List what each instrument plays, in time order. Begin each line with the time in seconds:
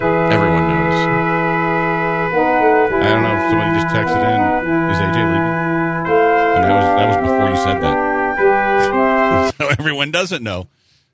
0.00 tuba E3, saxophone G#4, trumpet B4, flute E5
2.30 tuba B3, saxophone D#4, flute F#5
2.59 tuba A3
2.87 tuba G3, saxophone E4, flute G#5
3.18 tuba F#3
3.45 tuba E3
4.02 tuba B3, flute F#5
4.34 saxophone D#4
4.61 tuba E3, saxophone E4, flute G#5
6.04 tuba A3, trumpet C5, flute F5
6.62 tuba B3, saxophone D4, trumpet G4
7.19 tuba C4, saxophone C4, flute E5
7.49 flute F5
7.79 tuba B3, saxophone D4, flute G5
8.36 tuba G3, saxophone G4, trumpet B4
8.91 tuba C4, trumpet C5, flute E5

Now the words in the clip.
Everyone knows. I don't know. Somebody just texted in. Is AJ leaving? And that was that was before you said that. so everyone doesn't know.